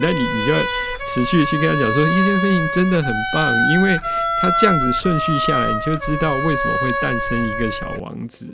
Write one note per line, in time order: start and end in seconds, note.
0.00 0.98 B4
0.99 2.99 C#5
3.01 4.01 F#5
4.01 5.01 E5
5.03 6.00 D#5
6.00 8.00 C#5